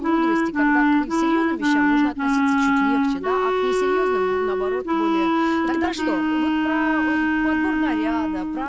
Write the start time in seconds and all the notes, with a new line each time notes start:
0.00 E4
0.51 D4
1.06 E4
1.58 D4
2.16 C#4
3.20 F#4
4.84 E4
5.95 D#4